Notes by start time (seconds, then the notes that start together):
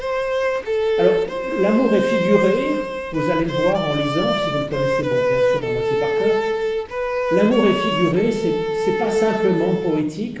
0.00 C5
0.65 A4
1.28 C5
3.13 B4
3.48 C5
3.74 D5
4.71 C5
5.02 B4
5.61 A4
6.90 B4
7.51 C#5
8.15 A4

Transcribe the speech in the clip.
Alors, l'amour est figuré, vous allez le voir en lisant, si vous le connaissez, bon, bien sûr, à moitié par cœur, L'amour est figuré, c'est pas simplement poétique,